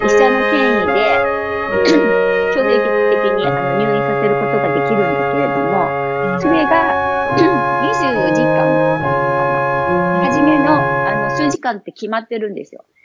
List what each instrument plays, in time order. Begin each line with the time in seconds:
0.00 tuba G#3, trombone G#4, horn C5, trumpet D#5
0.85 tuba C#4, horn C#5, trumpet F5
1.24 trumpet D#5
1.71 tuba F#3, trombone A#4
2.55 tuba G#3, trombone G#4, horn C5
3.41 tuba C#3, horn C#5, trumpet F5
6.41 tuba C#4, trombone F#4, trumpet G#5
7.28 tuba C#3, trombone F4
8.13 tuba D#3, trombone D#4, horn C5
8.99 tuba C#3, trombone F4, horn C#5
9.86 tuba F3
10.31 tuba D#3
10.72 tuba C#3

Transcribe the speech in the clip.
医者の権威で、うん、強制的にあの入院させることができるんだけれども、うん、それが 24時間だったかな。初めの、あの、数時間って決まってるんですよ。